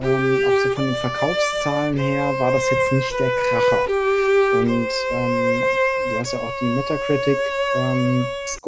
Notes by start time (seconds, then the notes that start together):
0.03 G4
0.75 D5
1.96 C5
3.11 B4
3.87 G4
4.68 C5
6.24 C#5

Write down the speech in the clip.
ähm, auch so von den Verkaufszahlen her war das jetzt nicht der Kracher. Und ähm, du hast ja auch die Metacritic-Scores ähm,